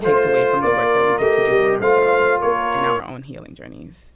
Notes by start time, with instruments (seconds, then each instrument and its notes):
0.00 tuba A3, trombone F4, trumpet C5, horn C5
0.61 tuba A#3, horn A#4, trumpet D5
1.18 tuba A3, trombone G4, trumpet D#5
1.50 tuba G3
1.79 tuba A3, trombone F4, horn C5, trumpet F5
2.38 tuba A#3, horn A#4, trumpet C#5